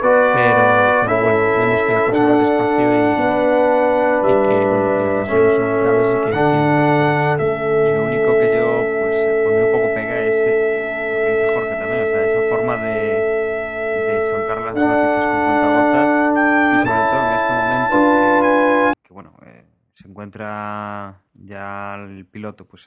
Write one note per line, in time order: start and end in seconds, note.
0.00 1.06 B3
0.00 1.07 F#4
0.00 1.05 B4
0.00 1.07 D5
1.06 2.10 C#4
1.06 2.12 E4
1.06 3.18 A4
1.06 2.12 E5
2.10 3.16 D4
2.10 5.27 D4
2.10 4.23 F#5
3.16 4.21 B3
3.16 5.28 B4
4.22 5.27 G3
4.22 6.31 E5
5.27 6.32 A3
5.27 6.32 C#4
5.27 17.89 A4
6.31 7.37 D3
6.31 7.38 D4
6.31 7.37 F#5
7.38 14.73 A3
7.38 14.75 C#4
7.38 14.75 E5
14.73 16.84 D4
14.73 16.86 D4
14.73 16.33 F#5
16.34 16.85 G5
16.84 17.89 C#4
16.84 17.90 E4
16.84 18.42 A5
17.89 18.93 D4
17.89 18.93 F4
17.89 18.93 B4
18.42 18.93 G#5